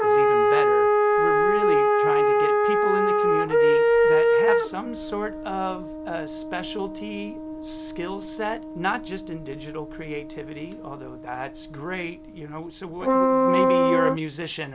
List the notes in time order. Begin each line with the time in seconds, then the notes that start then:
0.00 G#4
3.49 A#4
4.64 D#4
13.01 C4